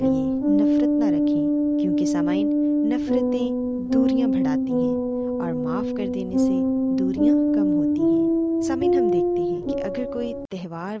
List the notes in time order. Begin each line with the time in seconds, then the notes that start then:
0.00 C4
0.41 D4
3.07 B3
3.89 C4
4.68 B3
6.32 C4
7.17 D4
7.97 E4
8.80 F4
9.65 C#4